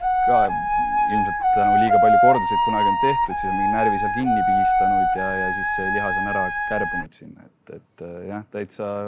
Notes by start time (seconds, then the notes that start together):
0.00 F#5
0.47 G#5
1.41 F#5
1.89 F5
2.33 A#5
3.29 G#5
4.23 F#5
5.15 G#5